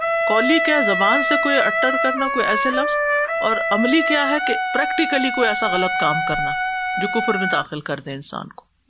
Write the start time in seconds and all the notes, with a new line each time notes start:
0.00 E5
2.17 C#5
2.72 D5
3.27 E5
4.36 F#5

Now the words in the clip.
کولی کیا زبان سے کوئی اٹر کرنا، کوئی ایسے لفظ۔ اور عملی کیا ہے کہ پریکٹیکلی کوئی ایسا غلط کام کرنا جو کفر میں داخل کر دے انسان کو۔